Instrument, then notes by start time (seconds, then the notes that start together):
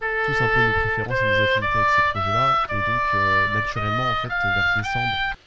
oboe
0.01 A4
1.09 C5
1.61 D5
2.14 E5
2.68 D5
3.74 D#5
4.29 F5
4.82 G5